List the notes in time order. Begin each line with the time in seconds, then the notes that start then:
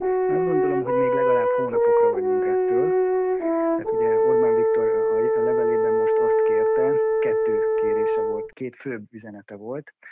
0.00 F#4
0.85 B4
1.72 A#4
2.13 F#4
3.39 E4
3.84 A4